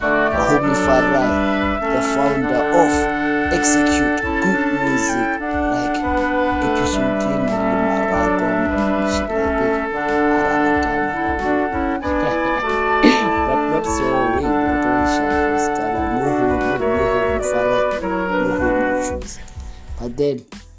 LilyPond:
<<
  \new Staff \with { instrumentName = "flute" } { \time 4/4 \tempo 4 = 100 d''2 e''2 | fis''2. a''4~ | a''8 g''8 fis''2~ fis''8 e''8~ | e''4. d''8 e''2~ |
e''8 fis''2.~ fis''8 | gis''4 a''2~ a''8 g''8 | fis''1 | e''4 d''4 cis''8 b'4. | }
  \new Staff \with { instrumentName = "oboe" } { \time 4/4 fis'8 g'8 a'4 b'4 a'4~ | a'1~ | a'2 b'2~ | b'8 a'2 b'4 a'8~ |
a'1 | d''2. cis''4 | a'2.~ a'8 b'8 | cis''4 b'4 ais'4 fis'4 | }
  \new Staff \with { instrumentName = "clarinet" } { \time 4/4 a4 d'2 cis'4 | d'2. e'8 d'8 | e'4 d'2.~ | d'8 cis'4 d'2 cis'8~ |
cis'8 d'2 e'8 fis'8 e'8 | d'8 e'8 fis'4 e'8 d'8 e'4 | d'2~ d'8 e'8 fis'4~ | fis'2 e'8 d'4. | }
  \new Staff \with { instrumentName = "bassoon" } { \time 4/4 d8 e8 fis4 g4 a4 | d2 d'4 cis'4~ | cis'4 d'4 b4 a8 g8~ | g4. fis4 g4 a8~ |
a8 d2~ d8 d'8 cis'8 | b4 a2. | d2. d'4 | ais4 b4 fis4 b,4 | }
>>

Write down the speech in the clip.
My homie Farai, the founder of Execute Good Music, like episode e na le marato a mantšhi like e a raratana ka mo but not so way lerato le lešafo skala no home eh, no home farai no home i choose. But then